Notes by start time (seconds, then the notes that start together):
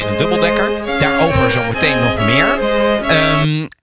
0.00 G#3 G#4 C5 D#5
0.83 C#4 C#5 F5
1.29 C4 A#4 G5
1.51 A#3
1.73 C4 G#4 D#5 G#5
2.15 C#4 C#5 E5
2.56 G#3 C5 D#5
3.00 C#4 C#5 E5